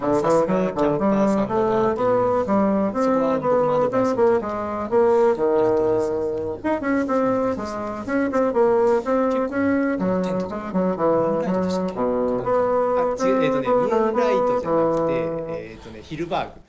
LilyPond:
\new Staff \with { instrumentName = "bassoon" } { \time 4/4 \tempo 4 = 123 d8 e8 fis8 d8 g4 a4 | b4 g4 c'4 b4 | c'8 ais8 gis4 ais4 dis4~ | dis4. dis'8 cis'8 c'4 gis8~ |
gis8 cis'8 c'8 ais4 c'4 cis'8~ | cis'8 fis4 gis8 fis8 e4 fis8~ | fis8 b,4 b4. c'4 | b8 a8 b4 e2 | }